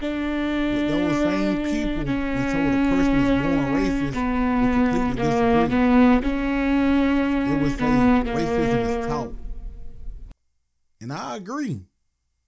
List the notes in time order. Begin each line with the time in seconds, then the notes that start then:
0.00 D4
2.05 C#4
4.13 B3
5.18 A#3
5.69 B3
6.22 C#4
7.79 B3
8.25 A#3